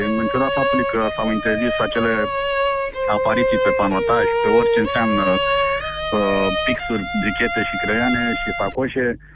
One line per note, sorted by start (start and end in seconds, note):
0.00 0.97 C#5
1.00 1.94 D#5
1.94 2.91 C#5
2.93 3.90 C5
3.90 4.84 A#4
4.84 5.80 C#5
5.80 6.77 D#5
6.78 8.72 F5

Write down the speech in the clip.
în ciuda faptului că s-au interzis acele apariții pe panotaj, pe orice înseamnă uh, pixuri, brichete și creioane și sacoșe,